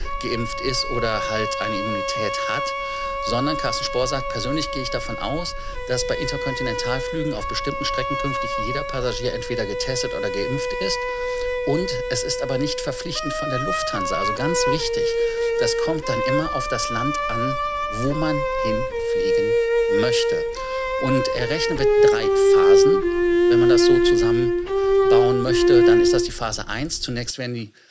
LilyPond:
\new Staff \with { instrumentName = "viola" } { \time 4/4 \tempo 4 = 73 cis''1~ | cis''2. b'4~ | b'4 cis''2 b'4~ | b'1 |
dis''4 cis''8 b'8 ais'4. c''8 | d''2 c''4 ais'4~ | ais'4 c''4 ais'8 gis'8 g'4 | f'2 g'4 f'4 | }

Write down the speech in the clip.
geimpft ist oder halt eine Immunität hat, sondern Carsten Spohr sagt, persönlich gehe ich davon aus, dass bei Interkontinentalflügen auf bestimmten Strecken künftig jeder Passagier entweder getestet oder geimpft ist. Und es ist aber nicht verpflichtend von der Lufthansa. Also ganz wichtig, das kommt dann immer auf das Land an, wo man hinfliegen möchte. Und er rechnet mit drei Phasen, wenn man das so zusammen bauen möchte, dann ist das die Phase 1. Zunächst werden die